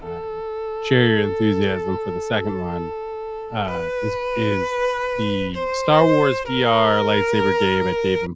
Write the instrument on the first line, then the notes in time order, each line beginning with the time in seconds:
violin
0.00 A4
3.67 B4
5.54 C5
6.44 A#4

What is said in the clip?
I share your enthusiasm for the second one uh, is is the Star Wars VR lightsaber game at Dave and